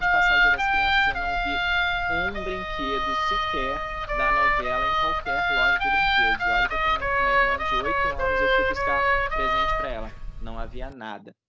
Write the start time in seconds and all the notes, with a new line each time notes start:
0.00 F5
0.57 G5
1.14 F5
2.34 D#5
4.07 D5
4.63 D#5
5.25 F5
5.79 G5
6.39 F5
6.69 D#5
7.00 C#5
7.58 D#5
7.83 C#5
8.18 C5
8.75 C#5
9.30 D#5